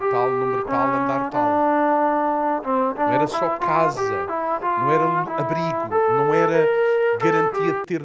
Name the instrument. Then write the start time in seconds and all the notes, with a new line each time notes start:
trombone
0.00 G4
0.67 C#4
1.32 D4
2.63 C4
2.96 D4
3.32 E4
3.60 F4
3.96 G4
4.28 E4
4.61 F4
5.26 E4
5.91 A4
6.53 A#4
7.19 A4
7.52 G4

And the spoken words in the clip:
tal, número tal, andar tal. Não era só casa, não era abrigo, não era garantia de ter